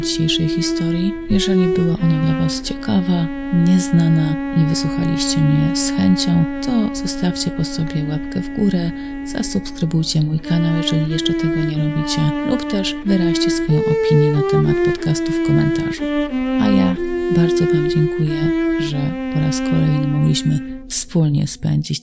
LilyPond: \new Staff \with { instrumentName = "viola" } { \time 4/4 \tempo 4 = 92 e'2 fis'4 c'4 | cis'1~ | cis'1~ | cis'1 |
d'4 e'4 d'2 | e'4 a'4 g'8 f'8 e'4~ | e'8 d'8 c'4 f'2 | e'4 c'2. | }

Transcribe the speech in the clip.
dzisiejszej historii. Jeżeli była ona dla Was ciekawa, nieznana i wysłuchaliście mnie z chęcią, to zostawcie po sobie łapkę w górę, zasubskrybujcie mój kanał, jeżeli jeszcze tego nie robicie, lub też wyraźcie swoją opinię na temat podcastu w komentarzu. A ja bardzo Wam dziękuję, że po raz kolejny mogliśmy wspólnie spędzić